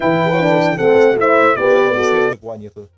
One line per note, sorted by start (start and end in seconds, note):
0.00 0.79 E3
0.00 0.37 E4
0.00 0.75 B4
0.00 0.78 G5
0.40 0.77 D4
0.76 1.57 A3
0.76 1.16 C4
0.76 1.15 A4
0.76 1.17 F#5
1.18 1.56 E4
1.18 1.56 C5
1.18 1.56 E5
1.56 2.33 B3
1.56 1.94 G4
1.56 1.95 B4
1.56 2.33 D5
1.94 2.32 F#4
1.94 2.33 A4